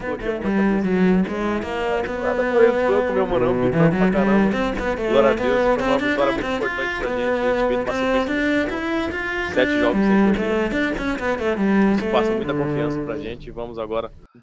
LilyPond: \new Staff \with { instrumentName = "cello" } { \time 4/4 \tempo 4 = 145 b8 a8 g4 fis4 gis4 | ais4 b2. | b,4 e8 fis8 g4 c'8 b8 | a4 b4 c'8 d'8 e'8 c'8 |
f'4 b2 c'4 | d'4 e'4 f'4 d'4 | g4 a4 d'8 cis'8 b8 a8 | g4 a4 d2 | }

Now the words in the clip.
coloquei a mão na cabeça e falei, não, aí do nada a bola entrou, comemoramos, vibrando pra caramba. glória a Deus, e foi uma vitória muito importante para a gente. A gente veio de uma sequência muito boa, sete jogos sem perder. Isso passa muita confiança para a gente. Vamos agora,